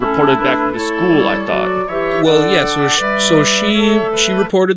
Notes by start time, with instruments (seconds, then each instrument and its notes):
0.00 bassoon A3, clarinet C#4, oboe E4, flute A4
0.36 clarinet D4, flute B4
0.72 clarinet E4, oboe A4, flute C#5
1.10 bassoon G3
1.48 bassoon F#3, clarinet F#4, flute D5
1.87 bassoon E3, clarinet G4, oboe C#5, flute E5
2.24 bassoon D3, clarinet A4, oboe D5, flute F#5
2.97 bassoon G3, clarinet B4, flute E5
3.73 bassoon A3, clarinet A4, oboe C#5
4.11 oboe B4